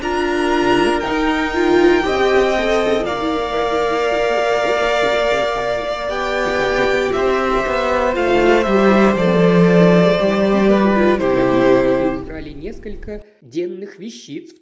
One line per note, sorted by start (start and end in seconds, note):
0.00 1.02 D4
0.00 1.03 F4
0.00 2.05 A#4
0.00 1.00 A#5
1.00 1.54 D#4
1.00 2.04 D#4
1.00 3.03 G5
1.54 2.02 F4
2.02 3.04 C4
2.02 2.53 G4
2.02 3.06 D#5
2.58 3.07 A4
3.04 6.08 A#3
3.04 6.08 A#4
3.04 7.13 D5
3.04 6.09 F5
6.08 7.10 B3
6.08 8.12 G4
6.08 7.11 G5
7.12 7.65 C4
7.12 10.69 C5
7.12 8.14 E5
7.66 8.15 B3
8.12 8.65 A3
8.12 8.63 F4
8.12 8.63 F5
8.63 9.15 G3
8.63 9.17 G4
8.63 9.14 E5
9.15 10.16 F3
9.15 10.18 A4
9.15 11.17 D5
10.18 11.19 G3
10.18 10.94 G4
10.69 11.20 B4
10.94 11.18 F4
11.17 12.21 C3
11.17 12.20 E4
11.17 12.22 G4
11.17 12.19 C5